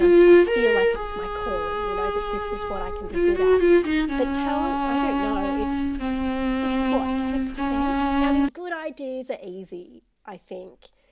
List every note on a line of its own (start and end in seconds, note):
0.00 0.46 F4
0.47 0.95 A#4
0.95 3.11 G#4
3.14 3.36 F4
3.36 3.60 F#4
3.60 3.84 F4
3.84 4.08 D#4
4.08 5.99 C#4
5.99 7.55 C4
7.57 8.49 C#4